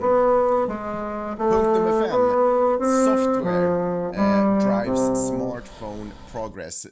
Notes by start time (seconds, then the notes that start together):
0.00 B3
0.67 G#3
1.38 A3
2.09 B3
2.78 C4
3.42 F3
4.16 G3
4.82 C3